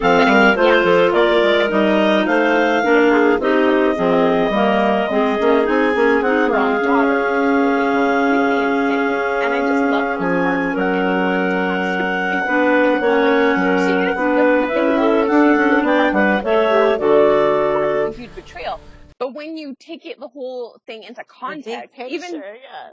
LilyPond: <<
  \new Staff \with { instrumentName = "clarinet" } { \time 4/4 \tempo 4 = 106 f''4 c''4 d''4 dis''4 | f''2 dis''2~ | dis''2 gis''4 fis''8 f''8~ | f''1~ |
f''2 gis''4 fis''4~ | fis''1~ | fis''2 e''4 fis''4 | g''8 fis''8 e''4 d''2 | }
  \new Staff \with { instrumentName = "clarinet" } { \time 4/4 a'8 ais'8 c''8 a'8 ais'2 | c''4 ais'8 gis'8 g'4 gis'4 | ais'4 gis'2.~ | gis'1~ |
gis'2. ais'4~ | ais'2 b'4 cis''4 | ais'4 b'4. a'4. | d''8 b'8 cis''4 a'2 | }
  \new Staff \with { instrumentName = "clarinet" } { \time 4/4 c'4 f'2 dis'4~ | dis'4 d'4 dis'4 c'4 | ais4 c'8 cis'8 dis'8 cis'8 dis'8 c'8 | cis'1~ |
cis'1~ | cis'2 d'4 cis'4~ | cis'4 d'4 e'4 d'4~ | d'4 a'8 g'8 fis'2 | }
  \new Staff \with { instrumentName = "bassoon" } { \time 4/4 f8 g8 a8 f8 ais8 gis8 g4 | a4 ais4 c'4 f4 | g4 gis8 ais8 c'8 ais8 c'8 gis8 | cis'2 cis2 |
cis'2 f4 fis4~ | fis2 b4 ais4 | fis4 b4 cis'4 d'8 cis'8 | b8 g8 a4 d2 | }
>>